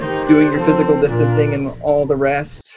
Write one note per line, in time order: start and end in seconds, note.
0.00 0.54 D#3
0.00 0.26 D#4
0.00 0.55 G4
0.00 1.05 C5
0.26 0.52 D4
0.52 1.07 F3
0.52 1.05 C4
0.52 1.05 A4
1.05 1.59 A#2
1.05 1.61 D4
1.05 1.58 F4
1.05 1.61 A#4